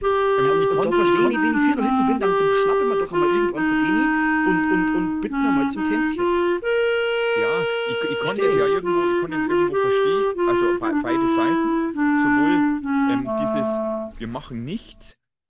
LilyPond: \new Staff \with { instrumentName = "clarinet" } { \time 4/4 \tempo 4 = 136 g'2 f'4 dis'8 d'8 | c'4 g'2 f'4 | dis'1 | cis'4 dis'4 f'4 ais'4~ |
ais'2. g'4 | f'4 dis'8 f'8 g'4. f'8~ | f'8 e'16 d'16 e'2 d'4~ | d'4 cis'4 a2 | }